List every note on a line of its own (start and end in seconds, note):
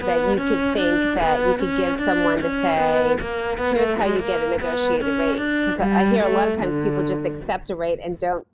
0.00 0.37 B3
0.37 0.77 C#4
0.77 1.17 D4
1.22 1.59 B3
1.59 1.98 C#4
1.98 2.38 D4
2.41 2.77 C#4
2.77 3.17 B3
3.20 3.57 A#3
3.57 3.76 B3
3.76 3.96 A3
4.02 4.19 G#3
4.19 4.59 A#3
4.61 5.01 B3
5.01 5.37 C#4
5.37 5.77 D4
5.81 6.19 G3
6.19 6.59 A3
6.60 7.40 D3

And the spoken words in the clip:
that you could think that you could give someone to say, here's how you get a negotiated rate? Because I hear a lot of times people just accept a rate and don't